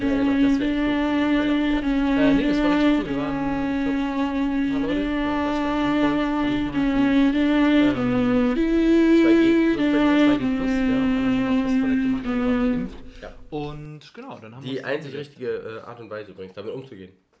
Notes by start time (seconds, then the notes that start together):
0.00 C#4
0.60 D4
1.82 C#4
2.42 D4
3.06 C#4
4.88 D4
6.74 C#4
7.33 D4
7.95 B3
8.56 E4
9.78 D4
10.39 C4
12.24 B3